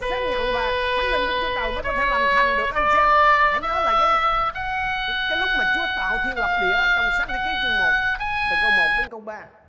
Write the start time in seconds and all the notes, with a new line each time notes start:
0.01 B4
1.83 C#5
2.74 D5
3.61 E5
4.54 F#5
6.35 F5
7.27 F#5
8.19 G#5